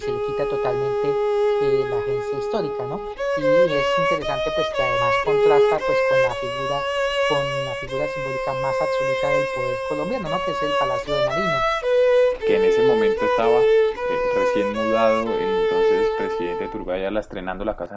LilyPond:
\new Staff \with { instrumentName = "violin" } { \time 4/4 \tempo 4 = 114 gis'1~ | gis'2 cis''8 c''8 cis''4 | dis''4 cis''4 gis'4 c''4 | cis''2. c''4~ |
c''2.~ c''8 cis''8~ | cis''4 d''8 e''4 b'4 a'8~ | a'4 b'8 a'4 b'4. | cis''4 a'2. | }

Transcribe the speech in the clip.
se le quita totalmente eh, la agencia histórica, ¿no? Y es interesante pues que además contrasta pues con la figura con la figura simbólica más absoluta del poder colombiano, ¿no? Que es el Palacio de Nariño. Que en ese momento estaba eh, recién mudado el entonces presidente Turbayala estrenando la Casa